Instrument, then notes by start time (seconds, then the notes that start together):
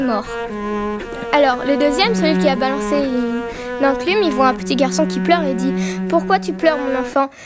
cello
0.00 B3
0.24 A#3
0.49 G#3
1.02 A#3
1.53 B3
2.03 F#3
2.53 G#3
3.04 A#3
3.56 B3
4.08 G#3
4.58 F#3
6.60 B3